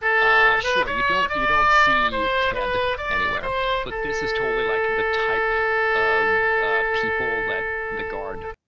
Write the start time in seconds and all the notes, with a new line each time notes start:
0.01 A4
0.63 B4
0.86 C#5
1.29 D5
2.11 C5
2.54 B4
2.97 D5
3.42 C5
3.90 A4